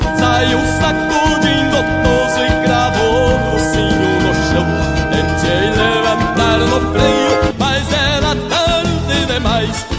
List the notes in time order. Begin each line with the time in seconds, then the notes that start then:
0.00 D#4 A#4 G5
3.48 D#3
5.78 F4
6.35 D#4 G4
6.93 G#4 C5 F5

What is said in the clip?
Saiu sacudindo toso e cravou o focinho no chão. Tentei levantar no freio, mas era tarde demais.